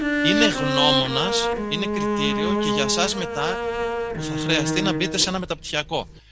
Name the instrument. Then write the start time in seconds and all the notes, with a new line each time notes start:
cello
0.00 D4
0.53 C4
1.06 A#3
1.57 G#3
3.11 A#3
4.15 D#3